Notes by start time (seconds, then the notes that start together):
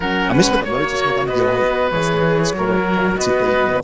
0.00 F#3 C#4 A#4 F#5
0.32 G#3 B4
0.63 A#3 F#4 C#5
1.26 B3 B4 D#5
1.90 E3 G#4 C#5
2.52 F#3 F#4 A#4
3.16 B3 B4 D#5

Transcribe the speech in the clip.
A my jsme tam dali, co jsme tam dělali. Vlastně skoro jen tři týdny. Jo.